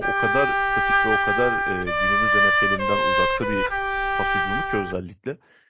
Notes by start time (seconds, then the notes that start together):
0.01 G4
1.86 D5
2.78 C5
3.41 B4
3.69 G4